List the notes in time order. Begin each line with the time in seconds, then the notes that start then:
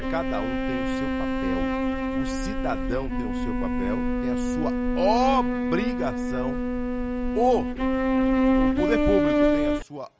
0.00 C4
3.08 B3
7.78 C4
8.76 D4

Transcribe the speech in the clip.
cada um tem o seu papel. O cidadão tem o seu papel, tem a sua obrigação. O, o poder público tem a sua